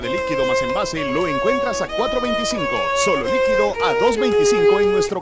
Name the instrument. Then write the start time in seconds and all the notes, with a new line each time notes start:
violin
0.02 C5
0.96 C#5
1.88 D#5
2.57 C#5
3.23 C5
3.74 A#4
4.16 G#4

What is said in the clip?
de líquido más envase lo encuentras a 4.25, solo líquido a 2.25 en nuestro